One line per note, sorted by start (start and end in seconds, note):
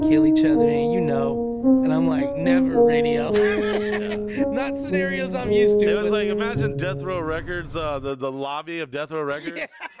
0.00 0.54 D#4
0.54 1.63 A#3
1.63 2.17 C4
2.17 2.44 C#4
2.44 2.71 C4
2.74 3.28 A#3
3.28 4.36 G#3
4.36 4.89 C#4
4.89 5.44 F#3
5.44 6.53 G#3
6.55 7.09 C#3